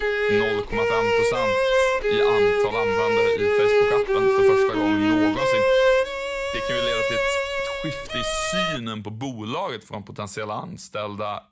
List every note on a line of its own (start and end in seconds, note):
0.00 0.64 G#4
0.70 1.33 A#4
1.33 2.00 C5
2.02 2.69 G#4
2.71 3.37 A#4
3.37 4.05 G#4
4.07 4.73 G4
4.73 5.37 D#4
5.37 6.04 C5
6.04 8.06 C#5
8.09 8.76 D#5